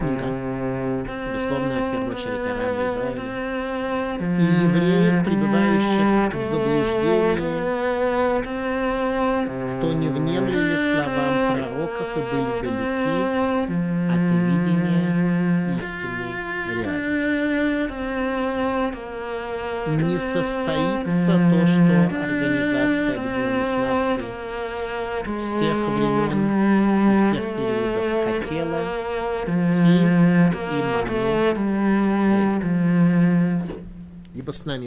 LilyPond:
\new Staff \with { instrumentName = "cello" } { \time 4/4 \tempo 4 = 57 c4 c'4 b4 c'4 | f4 g4 a4 b4 | c'4 c4 d'8 c'8 ais4 | c'4 f2 f'4 |
d'4 c'4 ais4 c'4 | f4 d'4 c'4 ais4 | gis4 g4 a4 ais4 | f4 ais8 a8 g4 f4 | }